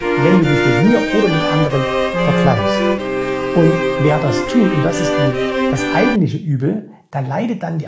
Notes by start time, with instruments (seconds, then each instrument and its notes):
0.00 cello A#3, viola D4, violin F4 A#4
0.42 cello D4, viola F4, violin A#4 F5
0.84 cello D#4, viola D#4, violin G5
1.07 violin C5
1.25 cello B3, viola D4, violin D5
1.69 cello C4, viola G4, violin C5 D#5
2.13 cello F3, viola G#4, violin D5
2.54 cello G3, viola G4, violin B4
2.78 viola F4
2.97 cello C3, viola D#4, violin G4 C5
4.23 viola D4, violin F4
4.45 cello C4, viola D#4, violin G4
4.89 cello B3, viola D4, violin D5
5.31 cello C4, viola C4, violin D#5
5.52 violin C5
5.75 cello B3, viola D4, violin G5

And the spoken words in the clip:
wenn du dich mit mir oder mit anderen vergleichst. Und wer das tut, und das ist die, das eigentliche Übel, da leidet dann die